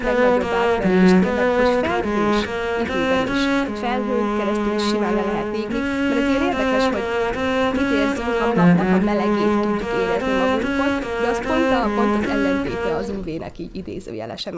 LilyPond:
\new Staff \with { instrumentName = "cello" } { \time 4/4 \tempo 4 = 147 b4 ais4 fis4 b4~ | b8 ais8 gis4 ais4 c'4 | cis'4 gis2.~ | gis2 cis'2 |
c'4 ais4 c'4 cis'4 | ais4 f8 fis8 gis2 | ais4 c'4 cis'4 ais4 | c'4 gis4 cis'4 ais4 | }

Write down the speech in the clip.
legnagyobb átverés tényleg, hogy felhős időben is. Felhőn keresztül is simán le lehet égni, mert ez ilyen érdekes, hogy mit érzünk, a napnak a melegét tudjuk érezni magunkon, de az pont, a, pont az ellentéte az UV-nek így idézőjelesen.